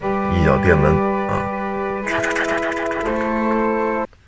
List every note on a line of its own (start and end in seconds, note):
0.00 2.02 G3
0.00 2.03 G4
0.00 3.03 B4
0.00 2.04 D5
2.02 3.04 G#3
2.02 4.05 E4
2.02 3.05 E5
3.03 4.05 A3
3.03 4.04 A4
3.03 4.05 C5